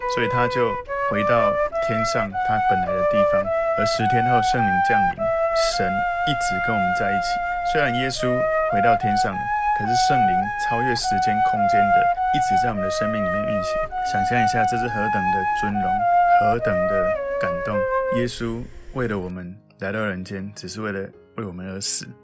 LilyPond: \new Staff \with { instrumentName = "flute" } { \time 4/4 \tempo 4 = 105 b'4. cis''8 d''4 e''4 | fis''4 d''4 e''4 fis''4 | g''4 e''4 f''2~ | f''2~ f''16 dis''4 f''8 fis''16~ |
fis''16 gis''4 fis''4 gis''4 fis''8.~ | fis''16 f''4 fis''4 dis''4.~ dis''16~ | dis''16 fis''4.~ fis''16 gis''4. fis''8 | f''4 dis''4 cis''4 c''4 | }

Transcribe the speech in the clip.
所以他就。回到天上，他本来的地方。而十天后，圣灵降临，神一直跟我们在一起。虽然耶稣回到天上了，可是圣灵超越时间空间的，一直在我们的生命里面运行。想象一下，这是何等的尊荣，何等的感动！耶稣为了我们来到人间，只是为了为我们而死，